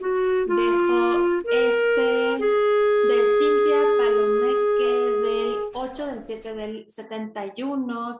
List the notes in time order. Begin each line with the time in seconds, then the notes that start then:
0.00 F#4
0.46 F4
1.43 A#4
2.39 G#4